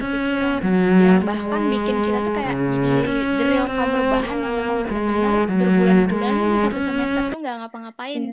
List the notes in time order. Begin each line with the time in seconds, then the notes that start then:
0.00 C#4
0.62 F#3
1.21 G#3
2.44 C#3
3.06 C#4
3.66 C4
4.24 A#3
4.90 G#3
5.48 F#3
6.10 G#3
6.71 C#4